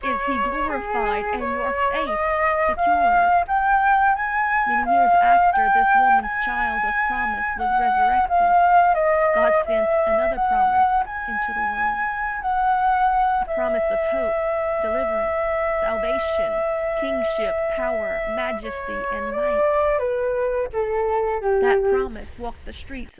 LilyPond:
\new Staff \with { instrumentName = "flute" } { \time 4/4 \tempo 4 = 87 cis''4 gis'4 cis''4 dis''4 | f''4 g''4 gis''4 f''4 | g''4 gis''2 fis''4 | f''4 dis''4 e''4 fis''4 |
gis''2 fis''4. e''8~ | e''1~ | e''2. cis''4 | d''4 b'4 a'4 g'4 | }